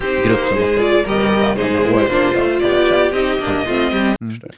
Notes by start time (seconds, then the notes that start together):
0.00 C4 D#4 G4 C5
0.25 A#3
0.52 G#3 G#4
0.78 F4 D5
1.04 G3 G4 A#4 D#5
1.55 G#3 D#4 G#4 C5
1.84 E4
1.98 G4
2.07 A#3 D4 F4
2.33 A3 F4
2.59 B3 G4 D5
3.12 C4 D#4 D#5
3.39 A#3 D4
3.65 A3 C4 F4
3.91 G3 G4